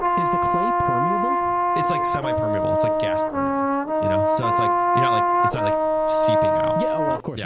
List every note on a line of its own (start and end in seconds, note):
0.00 2.21 F4
2.21 3.31 D#4
3.31 3.86 C#4
3.86 4.41 D#4
4.41 5.52 F4
5.53 7.19 D#4